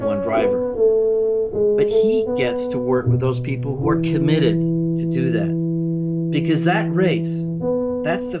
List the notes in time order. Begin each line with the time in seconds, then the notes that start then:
0.00 C#4
0.39 B3
0.75 A3
1.53 G#3
1.90 A3
2.26 B3
3.06 B2
3.82 E3
7.60 B3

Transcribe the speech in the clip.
One driver. but he gets to work with those people who are committed to do that. Because that race, that's the